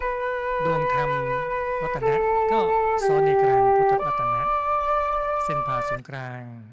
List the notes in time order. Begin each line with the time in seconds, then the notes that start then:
0.00 B4
2.00 A4
3.00 G4
3.98 D5